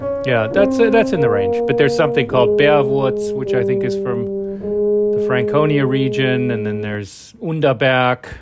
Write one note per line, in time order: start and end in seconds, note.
0.00 0.55 C#4
0.56 1.13 C4
1.13 2.28 A#3
2.30 3.44 G#3
3.44 4.59 G3
4.62 6.92 G#3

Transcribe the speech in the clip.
Yeah, that's uh, that's in the range. But there's something called Bärwurz, which I think is from the Franconia region. And then there's Underberg,